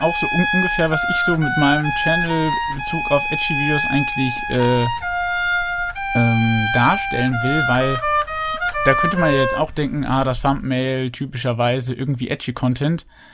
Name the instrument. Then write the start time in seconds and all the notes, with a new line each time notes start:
oboe
0.00 G#5
0.90 F5
1.40 F#5
1.83 G#5
2.28 A#5
2.78 G#5
4.58 A#5
5.01 F5
5.95 G5
7.32 F5
7.79 D#5
8.01 D5
8.26 D#5
8.60 F5
8.73 D5
9.15 C5